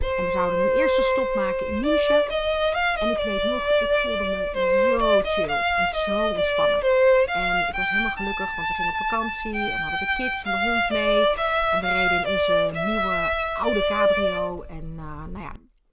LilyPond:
\new Staff \with { instrumentName = "violin" } { \time 4/4 \tempo 4 = 132 c''1 | d''4 dis''4 f''8 dis''8 d''4~ | d''2 c''4 d''8 dis''8 | f''4 dis''4 d''4 c''4 |
f''4 g''4 a''2~ | a''4 g''2 f''4 | d''4 e''4 f''4 d''4 | e''2 d''2 | }